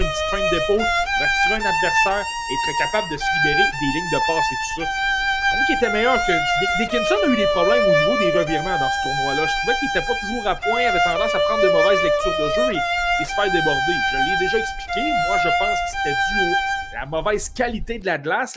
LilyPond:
\new Staff \with { instrumentName = "violin" } { \time 4/4 \tempo 4 = 113 dis''4. f''8 g''4 a''4 | ais''2 g''4 a''4~ | a''4 g''2 f''4~ | f''4 dis''8 d''2~ d''8 |
g''1 | f''4 d''2 dis''4 | f''4 g''2. | f''2 g''2 | }